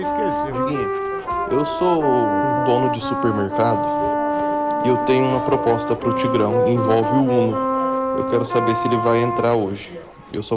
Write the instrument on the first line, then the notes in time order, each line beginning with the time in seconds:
trombone
0.00 D4
0.52 C4
0.73 G4
1.26 F4
1.49 E4
2.01 D4
2.99 C#4
3.49 D4
6.00 C4
6.48 B3
6.73 C4
6.99 D4
7.24 B3
7.49 C4
8.49 F4